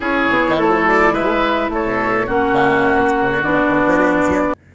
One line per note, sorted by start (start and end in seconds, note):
0.00 0.29 C#4
0.00 2.27 E4
0.00 0.55 G#4
0.00 0.88 C#5
0.29 0.57 B3
0.57 1.12 A3
0.57 1.13 A4
0.88 1.13 D5
1.12 1.69 G#3
1.12 1.70 B4
1.12 1.71 E5
1.69 2.26 A3
1.69 2.26 A4
1.69 2.29 C#5
2.26 3.43 A#3
2.26 3.41 C#4
2.26 4.54 F#4
2.26 3.43 F#5
3.43 4.54 B3
3.43 4.54 D4
3.43 4.54 D5